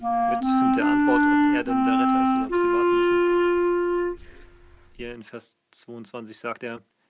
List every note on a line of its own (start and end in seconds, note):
0.00 0.40 A#3
0.40 0.78 C4
0.78 1.61 D4
1.64 2.48 C4
2.48 4.15 F4